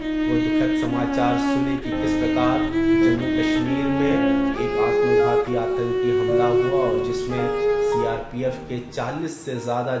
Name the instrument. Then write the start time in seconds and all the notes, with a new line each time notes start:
viola
0.00 D#4
0.88 C#4
1.84 D#4
2.71 E4
3.19 D#4
3.66 C#4
4.55 G#4
5.47 F#4
7.29 G#4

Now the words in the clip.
वो दुखद समाचार सुने कि किस प्रकार जम्मू कश्मीर में एक आत्मघाती आतंकी हमला हुआ और जिसमें सीआरपीएफ के 40 से ज़्यादा